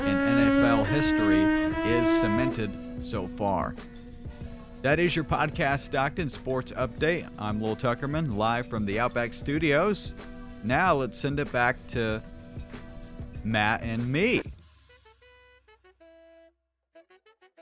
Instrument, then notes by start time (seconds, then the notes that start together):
cello
0.00 C#4
0.87 D#4
1.72 E4
2.48 B3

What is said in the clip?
in NFL history is cemented so far. That is your podcast, Stockton Sports Update. I'm Lowell Tuckerman, live from the Outback Studios. Now let's send it back to Matt and me.